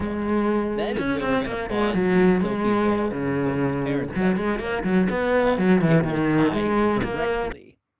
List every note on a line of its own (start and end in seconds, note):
0.00 0.96 G#3
0.98 1.20 C#4
1.20 1.45 C4
1.45 1.69 A#3
1.69 1.94 G#3
1.94 2.40 F#3
2.40 3.11 G#3
3.11 4.08 C#3
4.15 4.36 F#3
4.36 4.59 G#3
4.59 4.83 A#3
4.83 5.08 F#3
5.10 5.58 B3
5.58 5.81 F#3
5.81 6.04 E3
6.04 6.52 D#3
6.52 7.01 G#3
7.03 7.51 A#3